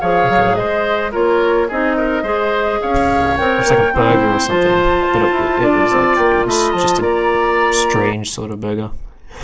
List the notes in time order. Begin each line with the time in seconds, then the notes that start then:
0.00 F3 G#4 C#5 F5
0.29 F#3
0.55 G#3 C5 D#5
1.11 A#3 F4 A#4 C#5
1.68 C4 D#4 G#4 D#5
1.97 A#4
2.22 G#3 G#4 C5
2.81 C#4 C#5 F5
3.36 C4 A#4 G5
3.64 A#3
3.92 C4 E4 C5
4.47 F3 F4 A5
5.07 F4
5.31 E4
5.61 D4 D5
5.89 C4
6.16 A#3 G5
6.46 A3 D#5 B5
6.72 F3 A5
6.99 A#3 D5 A#5